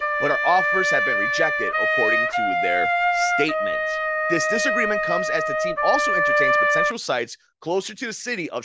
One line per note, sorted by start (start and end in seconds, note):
0.00 1.72 D5
1.72 2.30 D#5
2.32 3.47 F5
3.48 5.76 D#5
5.76 6.91 D5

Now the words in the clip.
but our offers have been rejected, according to their statement. This disagreement comes as the team also entertains potential sites closer to the city of